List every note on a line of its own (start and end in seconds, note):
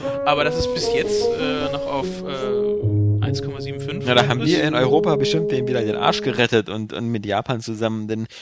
0.01 0.40 C#4
0.40 0.80 B3
0.82 1.02 A#3
1.03 1.20 G#3
1.20 1.39 A#3
1.39 1.59 C4
1.60 2.00 C#4
2.00 2.39 F#3
2.39 2.79 G#3
2.82 3.22 G#2
3.22 4.39 C#3
4.39 4.79 D#3
4.79 6.39 G#3